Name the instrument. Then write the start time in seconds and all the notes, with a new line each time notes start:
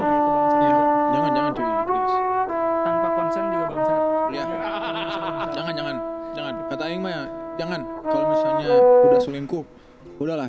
trombone
0.00 D4
1.56 E4
1.87 F#4
2.47 E4
3.71 D#4
4.32 E4
8.03 D#4
8.63 B3